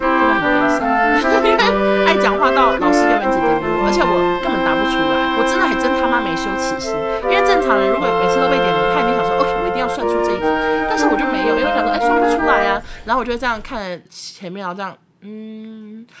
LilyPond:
<<
  \new Staff \with { instrumentName = "flute" } { \time 4/4 \tempo 4 = 150 c''4 d''8 e''8 f''4 e''4 | d''2 e''4 f''4 | g''4 a''2 g''4~ | g''1~ |
g''4 e''4 f''4 e''4 | f''1~ | f''4 d''4 g''2~ | g''4 f''2 dis''4 | }
  \new Staff \with { instrumentName = "oboe" } { \time 4/4 g'2 a'4 g'8 a'8 | b'2 c''8 b'8 a'4 | c''1~ | c''1~ |
c''2 d''4 c''4~ | c''1~ | c''4 ais'2. | c''2 ais'8 gis'8 g'4 | }
  \new Staff \with { instrumentName = "clarinet" } { \time 4/4 e'4 d'4 c'8 d'8 e'8 f'8 | g'2. f'4 | e'4 f'2 e'4~ | e'1~ |
e'4 a'4 g'2 | a'1~ | a'4 f'4 dis'2~ | dis'2 d'4 ais4 | }
  \new Staff \with { instrumentName = "bassoon" } { \time 4/4 c'4 b4 a4 c'4 | g2 c'4 d'4 | c'8 ais8 a8 g8 f4 c'4~ | c'1~ |
c'2 b4 c'4 | f1~ | f4 ais4 dis4 dis'8 d'8 | c'8 ais8 gis4 ais4 dis4 | }
>>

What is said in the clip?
真的很悲伤， 因为爱讲话到老师永远只点名我，而且我根本答不出来。我真的还真他妈没羞耻心，因为正常人如果每次都被点名，他一定想说 OK，我一定要算出这一题，但是我就没有，因为我想说哎、算不出来啊，然后我就这样看前面，然后这样嗯